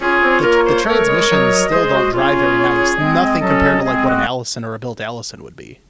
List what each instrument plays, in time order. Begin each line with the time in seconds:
0.00 bassoon C#4, clarinet F4, oboe G#4, flute C#5
0.22 bassoon C4
0.41 bassoon A#3, oboe A#4
0.65 oboe C5
0.84 bassoon A3, clarinet A#4, oboe C#5
1.06 bassoon G#3
1.29 bassoon F#3, flute D#5
1.70 bassoon G#3, clarinet G#4, oboe C5
1.93 clarinet F#4
2.12 bassoon C#3, clarinet F4, oboe G#4, flute C#5
2.96 bassoon G#3, clarinet C4, flute D#5
3.40 bassoon F#3, clarinet C#4, oboe A4
3.83 bassoon G#3, clarinet C4, oboe G#4
4.07 oboe F#4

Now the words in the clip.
the the transmissions still don't drive very nice. Nothing compared to like what an Allison or a built Allison would be.